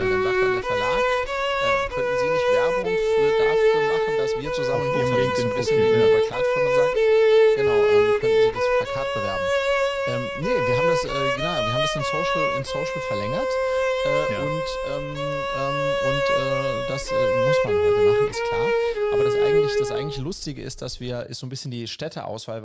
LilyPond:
\new Staff \with { instrumentName = "violin" } { \time 4/4 \tempo 4 = 95 fis'4 b'4 cis''4 b'4~ | b'8 a'2~ a'8 b'4~ | b'4 a'4 b'4 a'4 | gis'4 a'8 b'8 cis''2~ |
cis''8 b'4 cis''8 dis''4 cis''4 | c''1 | cis''2. c''4 | gis'4 ais'4 gis'2 | }